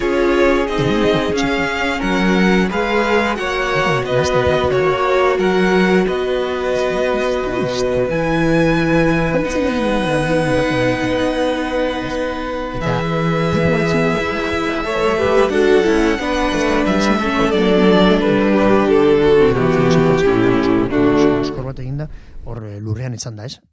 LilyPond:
<<
  \new Staff \with { instrumentName = "violin" } { \time 4/4 \tempo 4 = 89 cis''4 dis''4 f''4 fis''4 | f''4 fis''4 dis''4 cis''4 | fis''4 dis''2. | gis''2 fis''2~ |
fis''2. e''4~ | e''2. fis''4~ | fis''4 e''4 d''4 b'4 | a'4 g'2 fis'4 | }
  \new Staff \with { instrumentName = "violin" } { \time 4/4 gis'2. ais'4 | b'4 cis''4 b'4 fis'4 | ais'4 b'2.~ | b'1~ |
b'1~ | b'2 cis''8 b'8 a'4 | b'4. a'2 g'8~ | g'8 fis'4. e'4 d'4 | }
  \new Staff \with { instrumentName = "viola" } { \time 4/4 f'4 dis'4 cis'2 | gis'4 fis'2.~ | fis'1 | e'2 dis'2~ |
dis'2. gis'4~ | gis'2 a'8 g'8 fis'8 e'8 | d'4. cis'8 d'2~ | d'8. c'16 b4 cis'4 a4 | }
  \new Staff \with { instrumentName = "cello" } { \time 4/4 cis'4 c'4 cis'4 fis4 | gis4 ais4 b4 ais4 | fis4 b2 b,4 | e2 b2~ |
b2. e4~ | e4 e'4 a4 d'8 cis'8 | b8 a8 g8 a8 fis4 g4 | d4 e4 a,4 d4 | }
>>